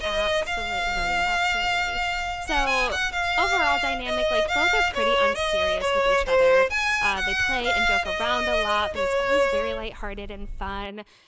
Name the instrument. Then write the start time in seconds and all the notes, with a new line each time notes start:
violin
0.00 D#5
0.46 F5
2.47 F#5
2.66 G#5
2.91 F#5
3.12 F5
4.06 D#5
4.48 F5
4.94 C#5
5.35 D#5
5.81 C#5
6.26 C5
6.69 G#5
7.17 F#5
7.64 F5
8.04 D#5
8.95 C#5